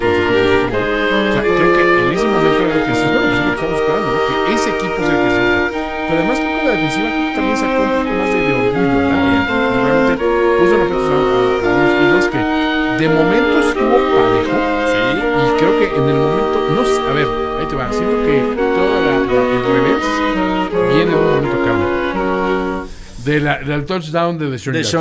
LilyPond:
<<
  \new Staff \with { instrumentName = "oboe" } { \time 4/4 \tempo 4 = 84 ais'4 c''4 d''4 dis''8. f''16~ | f''4 dis''2 f''4 | g''2.~ g''16 gis''8.~ | gis''16 f''2 cis''4 dis''8.~ |
dis''16 f''4 fis''4 f''4 dis''8.~ | dis''16 f''4. dis''2~ dis''16~ | dis''2 fis''4 dis''4~ | dis''4 cis''8 b'8 ais'8 b'8 ais'4 | }
  \new Staff \with { instrumentName = "violin" } { \time 4/4 f'8 g'8 gis'2 g'8. gis'16 | ais'1~ | ais'2~ ais'16 c''4 gis'8.~ | gis'8. ais'8 c''4 ais'4.~ ais'16~ |
ais'2~ ais'8. gis'8 g'8.~ | g'16 c''4 ais'4 g'4.~ g'16~ | g'4 gis'4 fis'2 | b'8 ais'8 gis'8 fis'8 f'4 fis'4 | }
  \new Staff \with { instrumentName = "viola" } { \time 4/4 d'4 dis'4 f'4 ais8 dis'8~ | dis'8 d'8 g'2 f'4 | dis'1~ | dis'16 cis'4 c'4 f'4 fis'8.~ |
fis'16 f'4 dis'4 d'4 dis'8.~ | dis'4~ dis'16 d'4 ais4.~ ais16~ | ais4 b4 cis'4 b8 cis'8 | dis'4 gis4 cis'2 | }
  \new Staff \with { instrumentName = "bassoon" } { \time 4/4 ais4 gis8 g8 f4 dis4 | ais,4 dis4 dis'4 d'4 | dis'2~ dis'16 c'4.~ c'16~ | c'16 cis'4 a4 ais4 c'8.~ |
c'16 d'4 dis'4 ais4 c'8 ais16~ | ais16 gis4 ais4 dis4.~ dis16~ | dis4 gis4 ais4 b8 ais8 | gis8 fis8 f8 dis8 cis4 fis4 | }
>>